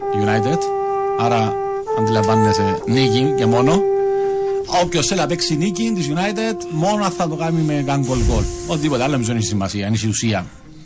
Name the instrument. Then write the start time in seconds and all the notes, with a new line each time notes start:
horn
0.00 G4
1.86 A4
2.81 G4
4.67 F4